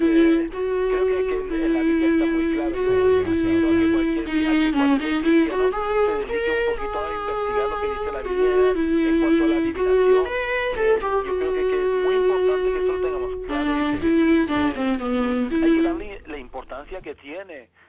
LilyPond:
\new Staff \with { instrumentName = "viola" } { \time 4/4 \tempo 4 = 120 e'4 fis'2 e'4~ | e'4. fis'4 e'4.~ | e'8 dis'4 cis'8 dis'8 e'8 fis'8 gis'8~ | gis'8 ais'4 gis'2~ gis'8~ |
gis'8 fis'4 e'2 fis'8~ | fis'8 b'4 a'8 g'8 fis'4.~ | fis'2. d'4 | e'4 d'8 c'8 b4 e'4 | }